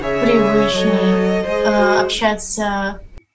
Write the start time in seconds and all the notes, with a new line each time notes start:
0.00 C#3 G#4 C#5 E5
0.72 F#3 A4 D#5
1.42 G#3 G#4 C5
1.77 F#4